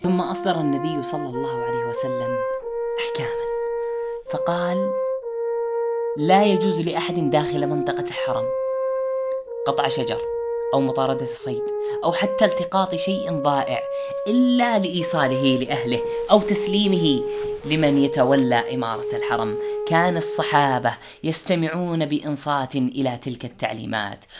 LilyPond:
\new Staff \with { instrumentName = "horn" } { \time 4/4 \tempo 4 = 92 f'2 ais'4 c''4 | ais'2~ ais'8 c''4. | ais'4. a'4 f'4.~ | f'8 c''2 ais'4.~ |
ais'4. gis'4 c''4 cis''8~ | cis''2. c''4 | ais'4 gis'2 ais'4~ | ais'4 gis'2. | }